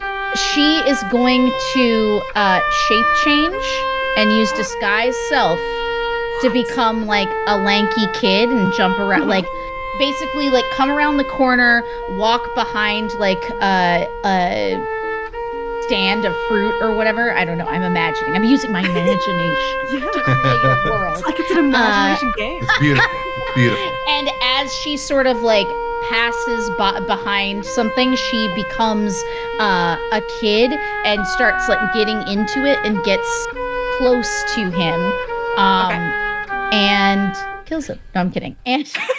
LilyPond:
\new Staff \with { instrumentName = "oboe" } { \time 4/4 \tempo 4 = 51 g'4 c''4 d''4 c''4 | ais'2 a'4 ais'4 | c''2 ais'2~ | ais'8 a'8 ais'2 a'4 |
c''4 d''4 c''8 dis''16 d''16 c''4~ | c''4. ais'2 c''8~ | c''8 ais'4. gis'8 fis'4 gis'8 | ais'8 b'8 gis'8 b'8 ais'8 gis'8 g'4 | }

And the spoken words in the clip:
she is going to uh shape change and use disguise self to become like a lanky kid and jump around Mhm. like basically like come around the corner walk behind like a a stand of fruit or whatever i don't know i'm imagining i'm using my imagination Yeah. to create a world It's like it's an imagination game. It's beautiful. It's beautiful. and as she sort of like passes by behind something she becomes uh, a kid and starts like getting into it and gets close to him um and kills him no i'm kidding and